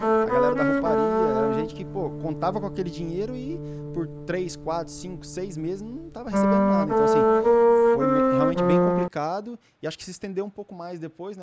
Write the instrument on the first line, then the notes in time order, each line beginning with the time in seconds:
bassoon
0.00 A3
0.28 B3
0.54 C#4
0.84 A3
1.63 D3
6.31 G3
6.88 A3
7.43 A#3
7.98 C4
8.54 F3